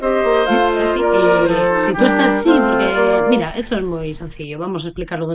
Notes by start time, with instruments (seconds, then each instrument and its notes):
0.00 bassoon C4, clarinet G4, oboe C5, flute D#5
0.23 bassoon A#3
0.46 bassoon A3, clarinet F4, flute F5
0.73 flute D#5
0.96 bassoon A#3, oboe A#4, flute D5
1.45 bassoon F3, oboe A4, flute C5
1.70 clarinet D#4
1.93 bassoon G3, clarinet D4, oboe G4, flute A#4
2.42 bassoon A3, clarinet C4, oboe F4, flute C5
2.92 bassoon A#3, clarinet A#3, flute D5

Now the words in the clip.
¿vale? ¿Así? Eh, si tú estás, sí, porque mira, esto es muy sencillo, vamos a explicarlo de